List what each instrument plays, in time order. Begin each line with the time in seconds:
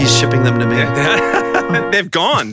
0.00 tuba A#2, trombone C#4, horn F4, trumpet A#4
0.98 tuba A#3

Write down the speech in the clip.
He's shipping them to me. They've gone.